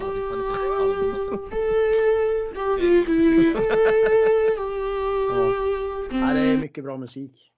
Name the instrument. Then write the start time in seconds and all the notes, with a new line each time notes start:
viola
0.00 G4
1.51 A4
2.55 G4
2.79 F4
3.06 E4
3.55 A4
4.56 G4
6.11 C4